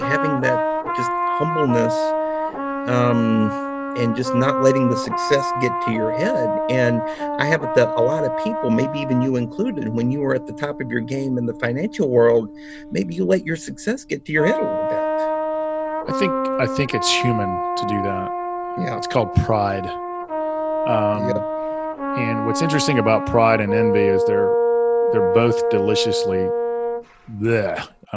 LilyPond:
\new Staff \with { instrumentName = "trombone" } { \time 4/4 \tempo 4 = 71 cis'8 dis'8 f'4 dis'4 cis'4~ | cis'4 c'4 f'4 dis'4~ | dis'8 d'8 dis'2 d'4~ | d'1~ |
d'4 dis'2 c'4 | f'1 | dis'2 cis'2 | ais1 | }